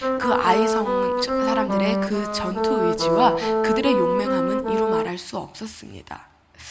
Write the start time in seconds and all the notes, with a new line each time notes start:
0.01 C4
0.20 B3
0.43 A3
0.83 B3
1.26 C4
1.67 G3
2.11 G#3
2.54 A3
2.98 E3
3.39 A3
3.81 B3
4.23 C4
4.63 A3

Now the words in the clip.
그 아이성 사람들의 그 전투 의지와 그들의 용맹함은 이루 말할 수 없었습니다.